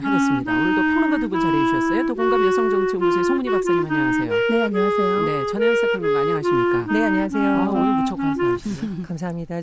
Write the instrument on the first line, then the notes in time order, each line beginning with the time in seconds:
clarinet
0.00 C#4
0.43 D#4
1.30 E4
2.14 F#4
2.97 F4
3.44 F#4
3.63 F4
3.86 D#4
4.27 A#4
4.71 G#4
5.56 A#4
6.00 G#4
6.41 F4
6.83 D#4
7.29 C#4
7.69 C4
8.14 C#4
8.36 F4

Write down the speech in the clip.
하겠습니다. 오늘도 평론가 두분 자리해 주셨어요. 도공감 여성정치연구소의 송문희 박사님 안녕하세요. 네, 안녕하세요. 네, 전혜연 시사평론가 안녕하십니까? 네, 안녕하세요. 아, 오늘 무척 화사하시죠. 감사합니다.